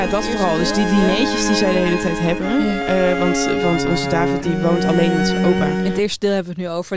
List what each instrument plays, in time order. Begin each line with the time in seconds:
0.00 cello G#3 D#4, viola C5, violin G#5
2.40 cello C#4, viola G#4, violin F5
3.61 cello C#3
4.42 cello F#3, viola A#4, violin F#5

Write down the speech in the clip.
Ja, dat vooral. Dus die dineetjes die zij de hele tijd hebben. Ja. Eh, want, want onze David die woont alleen met zijn opa. In het eerste deel hebben we het nu over.